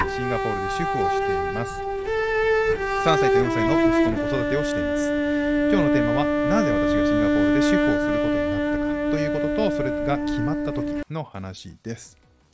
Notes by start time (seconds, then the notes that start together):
0.00 G4
2.06 A4
2.75 G4
3.43 E4
4.14 D4